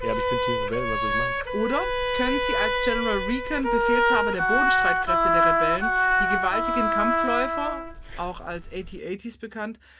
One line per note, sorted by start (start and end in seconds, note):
0.00 0.71 B4
0.71 1.43 C#5
1.45 3.62 B4
3.63 4.36 A#4
4.37 5.06 F#4
5.06 5.78 E4
5.80 6.50 F#4
6.50 7.95 E4